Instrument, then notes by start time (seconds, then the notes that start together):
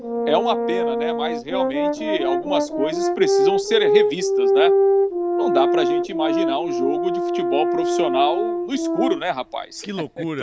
horn
0.00 A#3
1.48 C4
1.72 D4
1.97 D#4
2.18 F4
2.44 D4
2.70 D#4
2.91 F4
3.15 G4
3.64 G#4
4.18 G4
5.10 F4
6.09 E4
6.55 F4
8.73 E4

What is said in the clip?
é uma pena, né? Mas realmente algumas coisas precisam ser revistas, né? Não dá pra gente imaginar um jogo de futebol profissional no escuro, né, rapaz? Que loucura.